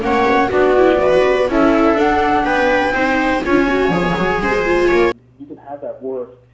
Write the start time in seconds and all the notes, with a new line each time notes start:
0.00 A#3 C#4 C#5 F#5
0.48 B3 D4 F#4 D5
0.77 E4
0.98 F#4 B4
1.48 C#4 E4 A4 E5
1.94 D4 F#5
2.43 B3 B4 G5
2.91 C4 D#4 C5
3.43 C#4 F4 C#5 G#5
3.67 F#4
3.89 F3 G#4
4.16 F#3
4.41 G#3 C5
4.64 F4
4.88 A#3 C#5